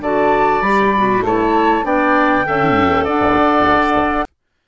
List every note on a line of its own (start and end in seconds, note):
0.00 0.61 D3
0.00 0.64 F#4
0.00 1.23 D5
0.00 0.62 A5
0.61 1.20 G3
0.61 0.94 G4
0.61 1.22 B5
0.97 1.25 F#4
1.20 1.81 A3
1.20 1.83 E4
1.20 1.85 C#5
1.20 1.85 A5
1.83 2.44 B3
1.83 2.43 D4
1.83 2.45 D5
1.83 3.06 G5
2.45 3.07 C#4
2.45 4.25 A4
2.45 3.04 E5
3.04 4.25 D4
3.04 4.25 D5
3.04 4.25 F#5